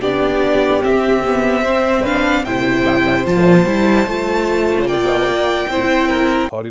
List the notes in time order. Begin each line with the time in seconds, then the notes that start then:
0.00 B3 D4 G4 D5
0.81 C4 E5
1.25 B3
1.61 C4 C5
2.02 D4 B4 F5
2.44 C3 E4 C5 G5
3.25 F3 F4 A5
3.65 G3 E4
4.06 A3 F4
4.84 A#3 D5 G5
5.68 C4 E4 C5
6.08 A#4